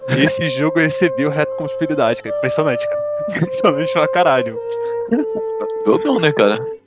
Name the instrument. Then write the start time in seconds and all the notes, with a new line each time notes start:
horn
0.00 C5
2.25 D5
3.41 C5
4.52 A#4
5.09 A4